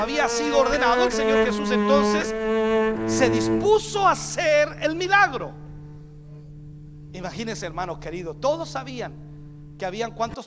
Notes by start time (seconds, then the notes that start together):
0.00 A#3
0.75 B3
1.11 A3
1.47 G#3
2.22 A3
2.94 A2
3.67 D3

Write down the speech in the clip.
había sido ordenado, el Señor Jesús entonces se dispuso a hacer el milagro. Imagínense, hermanos queridos, todos sabían que habían cuántos